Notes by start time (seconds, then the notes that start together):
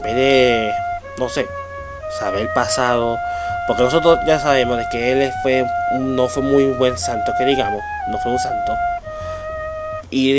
0.00 F5
1.02 C#5
2.00 D#5
2.99 F5
4.98 F#5
5.50 F5
5.98 D#5
7.01 F5
7.50 G5
7.76 G#5
8.00 F#5
8.49 F5
9.02 D#5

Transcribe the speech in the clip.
vez de, no sé, saber el pasado, porque nosotros ya sabemos de que él fue no fue muy buen santo, que digamos, no fue un santo y